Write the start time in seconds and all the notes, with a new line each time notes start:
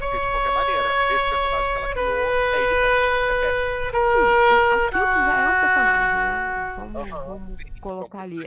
0.00 C#5
1.95 B4
3.93 A#4
4.91 F#4